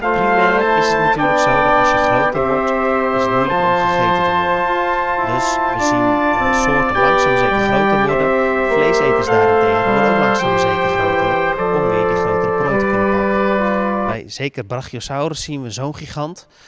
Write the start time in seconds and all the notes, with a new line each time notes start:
0.00 A3 F4 C5 F5
0.59 E4 A5
1.15 B3 D4 D5 G5
2.32 C4 G4 C5 E5
3.48 F3 F4 A5
4.64 F4
5.17 E4
5.77 D4 D5
6.38 C4
6.94 B3 G4 G5
7.49 G3
8.08 C4 C5 E5
8.69 A#3
9.25 A3 A4 F5
9.84 G3
10.39 F3 G4 G5
10.96 E3
11.57 F3 A4 D5
12.68 G3 G4 B4
13.58 F4